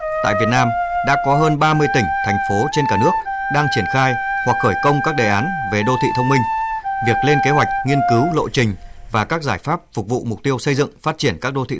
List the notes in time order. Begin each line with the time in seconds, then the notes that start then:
0.00 D#5
0.53 F5
1.60 G5
2.71 A5
3.24 G5
5.78 A5
6.83 G5
7.85 F5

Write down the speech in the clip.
Tại Việt Nam, đã có hơn 30 tỉnh, thành phố trên cả nước đang triển khai hoặc khởi công các đề án về đô thị thông minh. Việc lên kế hoạch, nghiên cứu lộ trình và các giải pháp phục vụ mục tiêu xây dựng phát triển các đô thị